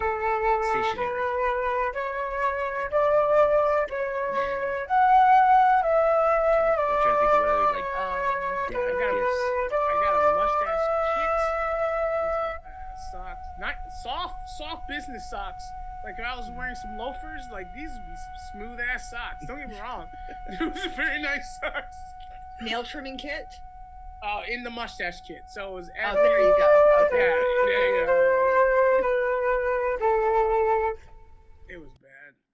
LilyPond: \new Staff \with { instrumentName = "flute" } { \time 4/4 \tempo 4 = 62 a'4 b'4 cis''4 d''4 | cis''4 fis''4 e''4 d''4 | cis''4 b'4 d''4 e''4~ | e''4 fis''2.~ |
fis''1~ | fis''1~ | fis''2. d''4 | b'4 c''4 b'4 a'4 | }